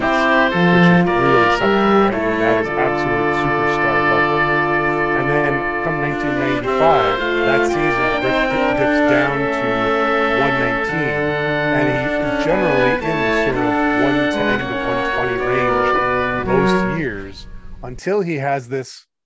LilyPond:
<<
  \new Staff \with { instrumentName = "oboe" } { \time 4/4 \tempo 4 = 113 c''2 d''4 e''4 | cis''4 d''2.~ | d''1~ | d''8 e''4 f''4 g''4.~ |
g''4 f''8 e''2~ e''8~ | e''8 fis''2. gis''8~ | gis''8 a''4 fis''2~ fis''8~ | fis''4 d''2 cis''4 | }
  \new Staff \with { instrumentName = "oboe" } { \time 4/4 g'4 a'4 ais'2 | a'1~ | a'1 | b'8 c''2 d''4 c''8 |
ais'8 a'2.~ a'8~ | a'2.~ a'8 b'8~ | b'8 cis''4 a'4. b'8 cis''8~ | cis''4. ais'8 b'4 ais'4 | }
  \new Staff \with { instrumentName = "horn" } { \time 4/4 e'4 f'2 g'4 | e'4 f'2.~ | f'1~ | f'8 g'4 f'4. dis'16 d'16 dis'8 |
d'4. cis'2~ cis'8~ | cis'8 d'2.~ d'8~ | d'8 e'4 d'2 cis'8~ | cis'8 fis'2.~ fis'8 | }
  \new Staff \with { instrumentName = "cello" } { \time 4/4 c'4 f4 ais4 g4 | a4 d2.~ | d2.~ d8 d'8~ | d'8 c'8 ais8 a4 ais4 c'8~ |
c'8 d'4 a2~ a8~ | a8 d2 d'8 cis'8 b8~ | b8 a4 d'4. gis8 ais8~ | ais4 b4 b,4 fis4 | }
>>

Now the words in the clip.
is which is really something, right? I mean, that is absolute superstar level. And then come 1995, that season, McGriff dips down to 119, and he is generally in the sort of 110 to 120 range most years until he has this